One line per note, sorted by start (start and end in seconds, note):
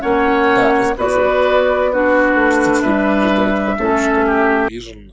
0.00 0.96 A#3
0.00 0.94 C#4
0.00 0.95 C#5
0.00 0.95 F#5
0.96 2.34 B3
0.96 1.91 F#4
0.96 1.91 B4
0.96 1.92 D5
1.91 3.79 D4
1.91 2.81 F#4
1.91 2.82 B4
2.34 2.81 A3
2.81 3.78 G3
2.81 3.75 B4
2.81 4.68 E5
3.78 4.68 A3
3.78 4.68 C#4
3.78 4.25 A4
4.26 4.68 G4